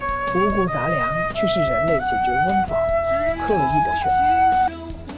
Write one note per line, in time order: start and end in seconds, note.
0.00 0.67 C#5
0.67 1.33 D#5
1.34 1.99 E5
1.99 2.65 F#5
2.68 3.35 E5
3.35 4.02 G#5
4.02 4.68 F#5